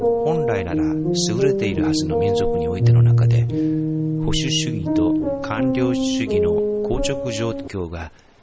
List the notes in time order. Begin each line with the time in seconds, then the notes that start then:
0.00 A#3
0.69 D#3
1.03 F3
1.37 G3
1.73 D#3
2.10 A#3
2.79 A#2
3.49 D#3
4.85 D#4
5.22 C#4
5.56 C4
6.26 G#3
6.95 C#4